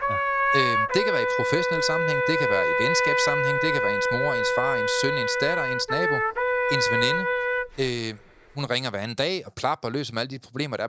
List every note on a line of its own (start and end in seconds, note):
0.00 0.89 C#5
0.89 5.88 B4
5.88 6.33 A4
6.36 7.69 B4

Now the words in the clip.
Ja. Øhm, det kan være i professionel sammenhæng, det kan være i venskabssammenhæng, det kan være ens mor, ens far, ens søn, ens datter, ens nabo, ens veninde. Øh, hun ringer hver anden dag og plapper og løser med alle de problemer, der er